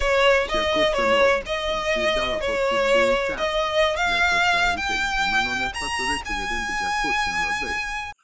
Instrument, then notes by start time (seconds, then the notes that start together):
violin
0.00 C#5
0.48 D#5
0.93 C#5
1.46 D#5
2.40 C#5
3.37 D#5
3.96 F5
4.76 G5
5.74 A#5
6.25 G#5